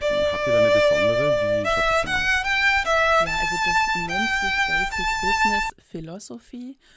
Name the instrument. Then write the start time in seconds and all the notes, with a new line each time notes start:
violin
0.01 D5
1.64 E5
2.06 F#5
2.44 G5
2.85 E5
3.25 A5
4.08 G5
4.91 A5